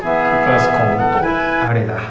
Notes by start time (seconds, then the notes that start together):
0.00 E3 B3 G#4 E5
0.98 A4 F#5
1.21 E4 B4 G#5